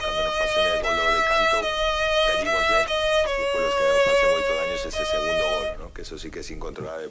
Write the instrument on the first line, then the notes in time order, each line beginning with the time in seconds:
violin
0.00 D#5
0.83 E5
1.62 D#5
2.45 E5
2.87 D#5
3.26 C#5
4.92 D#5